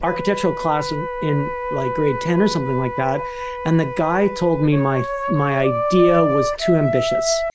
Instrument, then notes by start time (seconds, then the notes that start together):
flute
0.01 B4
4.70 C#5
5.62 D5
6.58 E5